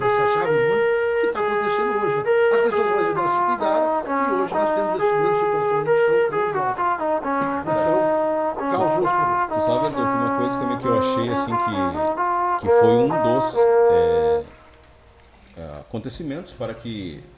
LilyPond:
\new Staff \with { instrumentName = "trombone" } { \time 4/4 \tempo 4 = 133 gis'4 ais'2 gis'4~ | gis'4 ais'4 gis'4 f'4 | dis'4 cis'4 dis'4 gis'4~ | gis'4 ais'4 gis'8 fis'8 f'8 dis'8 |
cis'4 dis'2 cis'8 dis'8 | f'4 dis'4 cis'2 | c'4 cis'8 f'8 cis'8 dis'8 f'4 | ais4 dis'4 ais2 | }